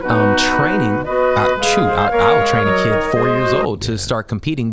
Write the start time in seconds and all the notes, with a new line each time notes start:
0.00 B2 D#4 F#4 B4
1.04 B3 F#4 B4 D#5
1.56 G#3 G#4 F5
1.87 C5
2.08 A#3 A#4 C#5
2.37 G#3
2.62 F#3 D#5
2.88 D#3
3.12 G#3 G#4 C5
3.40 F#4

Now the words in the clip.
Um, training, uh, shoot, I, I'll train a kid four years old to start competing.